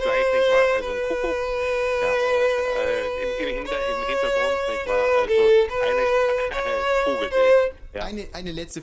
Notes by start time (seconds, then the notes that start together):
0.00 C5
0.81 B4
3.65 C#5
4.86 B4
5.27 A4
5.69 B4
6.52 C#5
7.30 C5